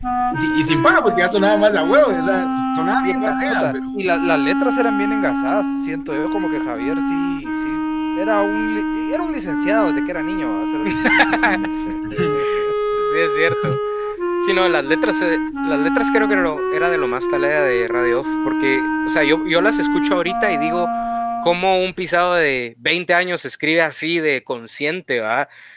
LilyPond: \new Staff \with { instrumentName = "clarinet" } { \time 4/4 \tempo 4 = 89 b8 dis'8 e'8 ais8 dis'8 cis'8 c'4~ | c'2 cis'2~ | cis'4 dis'4 cis'4 dis'4~ | dis'2 d'4 dis'4~ |
dis'2 gis'2~ | gis'4 f'4 dis'4 cis'4~ | cis'8 fis'4 f'8 fis'8 f'8 dis'4~ | dis'4 d'4 ais2 | }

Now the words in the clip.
Y, si- y sin paga, porque ya sonaba más a huevo, o sea, sonaba bien puta, pero y la- las letras eran bien engasadas, siento yo como que Javier sí, sí, era un, era un licenciado desde que era niño. hacer- Sí, es cierto. Sí, no, las letras, eh, las letras creo que era, lo- era de lo más talea de Radio Off, porque, o sea, yo, yo las escucho ahorita y digo, cómo un pisado de 20 años escribe así de consciente, ¿va?